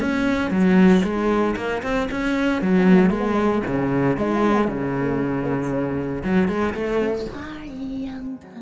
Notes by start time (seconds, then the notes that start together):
0.00 C#4
0.50 F#3
1.03 G#3
1.56 A#3
1.82 C4
2.11 C#4
2.61 F#3
3.10 G#3
3.66 C#3
4.17 G#3
4.67 C#3
6.23 F#3
6.48 G#3
6.74 A3